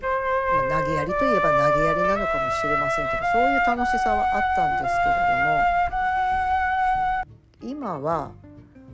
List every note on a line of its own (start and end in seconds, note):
0.02 1.08 C5
1.08 2.15 D5
2.15 3.21 E5
3.21 3.74 F5
3.76 4.82 F#5
4.82 5.89 F5
5.90 7.23 F#5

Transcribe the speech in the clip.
あ、まあ、投げやりといえば投げやりなのかもしれませんけどそういう楽しさはあったんですけれども今は